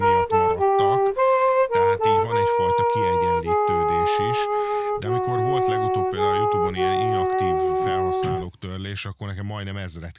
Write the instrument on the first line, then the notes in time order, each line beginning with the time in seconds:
saxophone
0.00 A#4
0.29 A4
0.56 G4
1.15 C5
1.69 A#4
1.98 A4
2.28 A#4
3.43 G#4
5.01 F#4
6.14 G#4
6.71 F#4